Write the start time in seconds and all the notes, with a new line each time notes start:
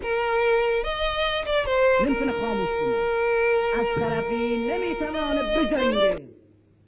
0.02 A#4
0.83 D#5
1.45 D5
1.65 C5
2.07 A#4
5.13 D#5
5.77 C5
5.92 D5